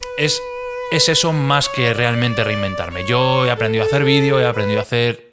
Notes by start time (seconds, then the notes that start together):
0.00 B4
1.61 C#5
1.93 D5
2.91 C#5
3.55 A4
4.52 B4